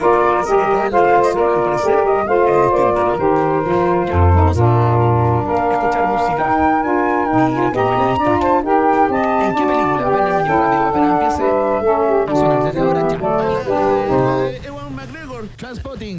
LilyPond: <<
  \new Staff \with { instrumentName = "flute" } { \time 4/4 \tempo 4 = 132 d''4 dis''4 f''8. dis''16 d''4~ | d''8 dis''8 f''8 dis''8 d''4 c''4~ | c''2 ais'2 | f''2 g''4 gis''4 |
g''8 gis''8 ais''4. a''8 g''4 | a''2 g''2 | fis''4 e''2 d''4 | c''8 e''8 d''8 c''8 b'4 c''4 | }
  \new Staff \with { instrumentName = "saxophone" } { \time 4/4 ais'2 c''4 ais'4~ | ais'4 c''4. ais'4.~ | ais'4 a'4 f'2 | ais'1~ |
ais'4 dis''4 d''8 c''8 ais'4 | dis''4 d''2 a'4~ | a'4 b'4 a'8 g'8 fis'4 | g'4 a'4 g'2 | }
  \new Staff \with { instrumentName = "saxophone" } { \time 4/4 f'4 g'4 f'2 | g'4 f'2 g'4 | f'4. dis'8 d'2~ | d'2 dis'4 f'4 |
dis'8 f'8 g'4 f'4 g'4~ | g'4 fis'4 g'4 e'4 | d'2 cis'4 d'4 | c'8 b8 a4 d'4 dis'4 | }
  \new Staff \with { instrumentName = "tuba" } { \time 4/4 ais4 g4 a4 ais4 | a8 g8 a4 ais4 dis4 | f4 f,4 ais,2 | ais2 dis'4 d'4 |
dis'4 b8 c'8 d'4 dis'4 | c'4 d'4 b4 cis'4 | d'4 g4 a4 d4 | e4 fis4 g4 c4 | }
>>